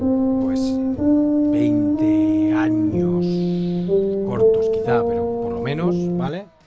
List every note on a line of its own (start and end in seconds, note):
0.00 0.97 C4
0.97 1.94 D4
1.94 2.90 D#4
2.92 3.87 F3
3.87 4.35 G3
4.36 4.85 A3
4.85 5.81 A#3
5.81 6.29 F3